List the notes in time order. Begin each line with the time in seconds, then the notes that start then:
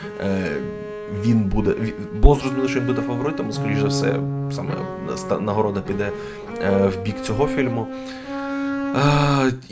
0.00 G#3
2.37 C#4
3.53 C#3
4.70 F#3
5.89 G#3
6.49 A#3
7.07 C4
8.24 C#4